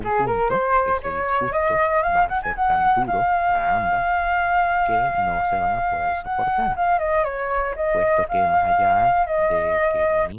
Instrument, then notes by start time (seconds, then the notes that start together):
flute
0.04 G#4
0.26 A#4
0.49 C5
1.02 C#5
1.52 D#5
2.02 F5
2.28 F#5
2.42 G#5
2.55 F#5
3.06 F5
6.24 F#5
6.75 F5
6.98 D#5
7.24 C#5
7.75 D#5
8.28 F5
9.26 D#5